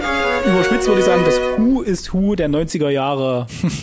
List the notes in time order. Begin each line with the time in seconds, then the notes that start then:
0.00 C#4 G#4 C#5 F5
0.22 B3
0.43 A#3 F#4 F#5
0.83 B3 B4 D#5